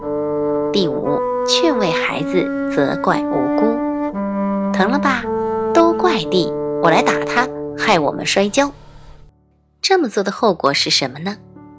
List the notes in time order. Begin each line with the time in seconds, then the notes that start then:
0.00 D3
1.03 B3
2.09 C#4
3.08 D4
4.12 G3
5.21 A3
6.19 D3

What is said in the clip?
第五，劝慰孩子，责怪无辜，疼了吧？都怪地，我来打他，害我们摔跤。这么做的后果是什么呢？